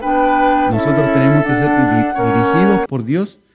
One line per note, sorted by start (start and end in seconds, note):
0.00 0.72 B3
0.00 0.73 D4
0.00 0.71 B4
0.00 0.72 G5
0.72 1.43 C#4
0.72 1.43 E4
0.72 2.14 A4
0.72 1.43 E5
1.43 2.14 D4
1.43 2.86 F#5
2.14 2.86 A#3
2.14 2.85 C#4
2.14 2.85 C#5